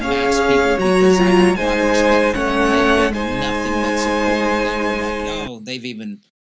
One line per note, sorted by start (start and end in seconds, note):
0.00 0.78 C#4
0.00 0.77 G#4
0.00 1.57 C#5
0.00 0.78 F5
0.77 1.55 F#3
0.77 1.16 F#4
0.77 1.55 A#5
1.17 1.56 F4
1.55 2.33 G#3
1.55 2.33 D#4
1.55 2.34 C5
1.55 2.33 G#5
2.33 3.11 A3
2.33 3.11 C#4
2.33 3.12 C#5
2.33 3.12 F#5
3.11 5.44 G#3
3.11 5.47 D#4
3.11 5.47 C5
3.11 5.47 G#5